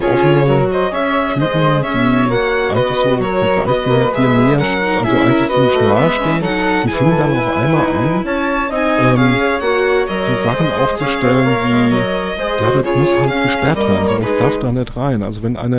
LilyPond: <<
  \new Staff \with { instrumentName = "violin" } { \time 4/4 \tempo 4 = 131 cis''4. dis''8 e''4 dis''4 | e''4 fis''4 dis''4 cis''4 | dis''4 e''4 fis''4 e''4 | dis''4 e''4 fis''4 gis''4~ |
gis''2 a''4 gis''4 | f''4 fis''4 dis''2 | f''2 dis''2 | cis''4 f''4 dis''8. cis''16 b'4 | }
  \new Staff \with { instrumentName = "flute" } { \time 4/4 gis'4 ais'8 c''8 cis''4 c''4 | cis''2 b'4 ais'4 | b'2 ais'4 gis'8 ais'8 | b'2 a'4 gis'8 a'8 |
b'2 cis''4 dis''4 | cis''2. c''4 | cis''2. c''4 | gis'2 ais'4 gis'4 | }
  \new Staff \with { instrumentName = "viola" } { \time 4/4 f'4 fis'4 gis'2~ | gis'4 fis'2.~ | fis'4 gis'4 cis'8 dis'8 e'4 | fis'4 b8 cis'8 dis'4 e'4~ |
e'2. dis'4 | gis'4 fis'4 ais'4 gis'4~ | gis'4 ais'2 gis'8 fis'8 | f'4 cis'4 ais4 dis'4 | }
  \new Staff \with { instrumentName = "bassoon" } { \time 4/4 cis'4 fis4 cis'4 gis4 | cis'4 ais4 b4 fis4 | b8 ais8 gis4 fis4 cis'4 | b8 a8 gis4 fis4 e4 |
e'4 dis'4 cis'4 c'4 | cis'4 ais4 fis4 gis4 | cis'8 c'8 ais8 gis8 fis4 gis4 | cis4 cis'4 g4 gis4 | }
>>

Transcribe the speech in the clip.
offene Typen, die eigentlich so vom Geiste her dir näher, also eigentlich ziemlich nahe stehen, die fingen dann auf einmal an, ähm, so Sachen aufzustellen wie ja, das muss halt gesperrt werden. Sowas darf da nicht rein. Also wenn einer